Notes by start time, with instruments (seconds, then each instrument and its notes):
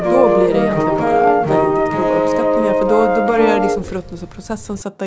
0.00 double bass A#3, saxophone F4, horn A#4, flute D5
0.26 double bass G#3
0.48 double bass G3, saxophone A#3, flute D#5
0.73 double bass D#3, saxophone D#4, horn G#4
0.88 horn G4
0.99 double bass A#3, horn G#4, flute F5
1.20 saxophone D4
1.44 double bass D#3, saxophone D#4, horn G4, flute D#5
1.92 double bass G#3, horn C5
2.86 flute F5
3.30 double bass A#3, saxophone D4, horn A#4
3.58 horn G#4